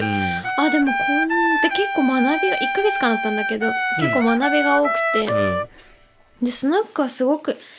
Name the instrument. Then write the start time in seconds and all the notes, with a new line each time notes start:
trumpet
0.00 G5
0.43 F#5
0.86 G5
1.29 A5
1.70 G5
3.59 F#5
4.01 E5
4.20 F#5
4.28 G5
4.41 F#5
4.83 E5
5.27 D5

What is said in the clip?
うんあ、でもこんで結構学びが、1ヶ月間だったんだけど、結構学びが多くて、うん。で、スナックはすごく、